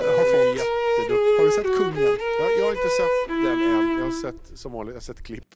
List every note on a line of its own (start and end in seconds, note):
0.00 0.55 B4
0.56 1.09 A#4
1.09 1.64 G#4
1.64 1.91 F#4
1.94 2.18 G#4
2.18 2.73 A#4
2.74 3.28 B4
3.28 4.38 E4